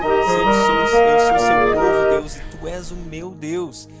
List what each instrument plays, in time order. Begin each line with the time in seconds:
0.00 bassoon D#3, clarinet G4, oboe D#5, flute A#5
0.25 bassoon F3, clarinet G#4
0.44 bassoon G3, clarinet A#4
0.67 bassoon G#3
0.90 bassoon A#3, flute F5
1.34 bassoon A#2, oboe D5
1.56 clarinet G#4
1.67 flute D#5
1.76 bassoon D#3, clarinet G4, oboe A#4